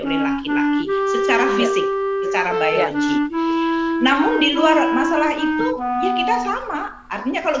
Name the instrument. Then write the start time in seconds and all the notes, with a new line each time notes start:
clarinet
0.00 C#4
0.44 D4
0.85 G4
2.47 A4
2.90 D4
3.29 E4
4.14 D#4
4.51 E4
5.33 D#4
5.75 B3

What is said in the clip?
oleh laki-laki secara iya. fisik, secara biologi. Yeah. Namun di luar masalah itu ya kita sama. Artinya kalau